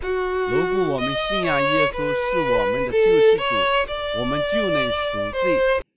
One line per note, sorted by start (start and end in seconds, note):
0.02 0.98 F#4
0.98 1.43 D#5
1.43 1.92 C#5
1.92 2.89 B4
2.91 3.38 A4
3.38 3.86 C#5
3.87 5.32 D5
5.32 5.81 C5